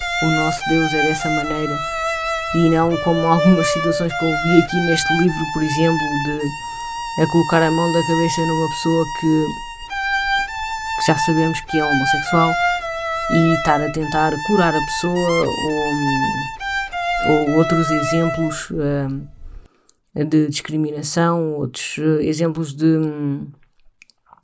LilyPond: \new Staff \with { instrumentName = "violin" } { \time 4/4 \tempo 4 = 103 f''4 g''4 f''8 e''4.~ | e''4 d''2 f''4 | g''4 a''2 ais''4~ | ais''1~ |
ais''4 g''4 a''2 | g''4 f''4 e''2 | a''2 ais''16 c'''16 ais''8 a''4~ | a''8 g''8 f''4 e''2 | }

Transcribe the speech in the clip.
o nosso Deus, é dessa maneira. E não como algumas situações que eu vi aqui neste livro, por exemplo, de a colocar a mão da cabeça numa pessoa que, que já sabemos que é homossexual e estar a tentar curar a pessoa ou, ou outros exemplos uh, de discriminação, outros uh, exemplos de um,